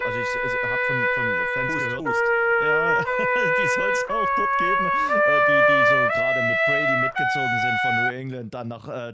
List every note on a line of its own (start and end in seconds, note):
0.00 2.01 B4
2.05 3.05 A#4
3.05 4.06 B4
4.08 5.08 C#5
5.08 6.09 D5
6.09 7.10 E5
7.15 8.10 F#5